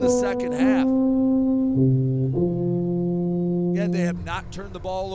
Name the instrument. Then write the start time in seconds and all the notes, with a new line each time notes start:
tuba
0.00 B3
0.58 C4
1.75 C3
2.35 F3